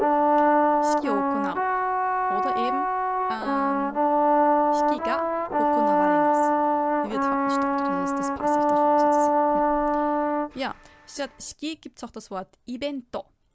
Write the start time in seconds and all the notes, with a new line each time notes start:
0.00 D4
1.02 C#4
1.55 F#4
3.44 C#4
3.93 D4
4.98 E4
5.52 D4
7.10 C#4
8.40 D4